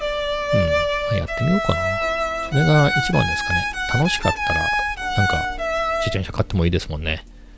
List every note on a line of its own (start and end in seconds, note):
0.00 1.24 D5
1.27 2.51 E5
2.51 3.13 F#5
3.13 3.73 G#5
3.73 4.04 F#5
4.05 4.20 G#5
4.22 4.36 A5
4.36 4.96 G#5
4.96 5.58 F#5
5.58 6.20 E5